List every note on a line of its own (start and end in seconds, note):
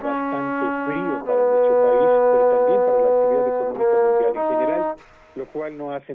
0.00 1.24 C#4
1.24 3.74 B3
3.76 4.34 A#3
4.34 4.97 D#4